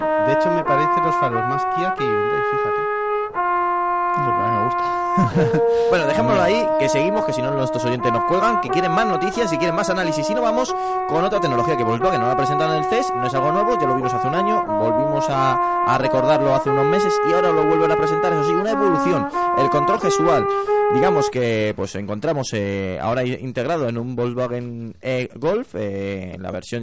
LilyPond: \new Staff \with { instrumentName = "trombone" } { \time 4/4 \tempo 4 = 90 dis'4 f'4 fis'4 gis'4~ | gis'4 f'2. | ais4 dis'2. | f'4 fis'4 e'4 dis'4 |
fis'4 f'4 fis'2 | f'4 fis'8 f'8 dis'4 f'4 | dis'4 gis'2. | cis'4 f'4 g'4 gis'4 | }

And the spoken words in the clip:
De hecho, me parece los faros más Kia que Hyundai, fíjate. No sé, pero a mí me gusta. Bueno, dejémoslo ahí, que seguimos, que si no nuestros oyentes nos cuelgan, que quieren más noticias y quieren más análisis. Y no vamos con otra tecnología que Volkswagen no la presentaron en el CES, no es algo nuevo, ya lo vimos hace un año, volvimos a, a recordarlo hace unos meses y ahora lo vuelven a presentar, eso sí, una evolución, el control gestual. Digamos que pues encontramos eh, ahora integrado en un Volkswagen e Golf, eh, la versión